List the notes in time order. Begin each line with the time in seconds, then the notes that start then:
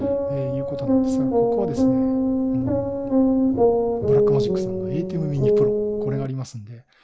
0.00 C#4
0.86 C4
1.31 A#3
1.77 C4
2.67 C#4
3.10 C4
3.57 A#3
4.02 G#3
4.47 F#3
5.40 G#3